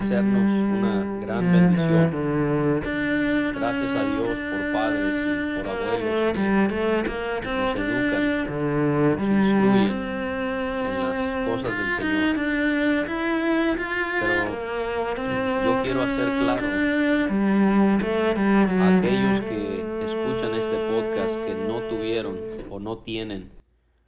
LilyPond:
\new Staff \with { instrumentName = "cello" } { \time 4/4 \tempo 4 = 85 g2 f8 e8 d4 | d'4 cis'4 d'2 | ais8 a8 g8 a8 ais8 c'8 d'4 | d4 g4 c'2~ |
c'8 f'8 dis'8 d'4 e'4 f'8~ | f'8 ais4 c'4 cis'4 d'8~ | d'8 g4 a8 g8 fis8 g8 a8~ | a1 | }